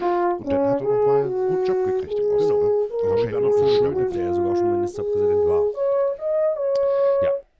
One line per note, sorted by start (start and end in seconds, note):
0.00 0.41 F4
0.44 0.81 C#4
0.81 1.22 G#4
1.22 2.05 F#4
2.07 2.89 G#4
2.90 3.29 A#4
3.29 3.90 G#4
3.90 4.09 F#4
4.09 4.91 F4
4.94 5.73 G#4
5.73 6.15 C#5
6.18 6.56 D#5
6.56 7.38 C#5